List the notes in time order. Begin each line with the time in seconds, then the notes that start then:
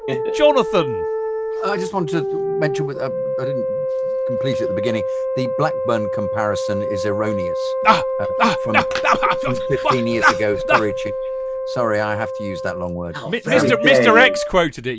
0.00 A4
1.95 G4
2.92 C5
13.57 D5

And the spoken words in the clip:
Jonathan. I just wanted to mention with uh, I didn't complete it at the beginning. The Blackburn comparison is erroneous. Ah, uh, from, from 15 years ago. Sorry, Chief. Sorry, I have to use that long word. Mi- Mr. Mr. X quoted it.